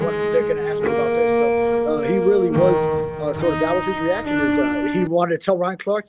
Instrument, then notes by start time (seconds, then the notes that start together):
double bass
0.00 G#3
0.87 A#3
2.55 D#3
3.40 D#4
4.24 D4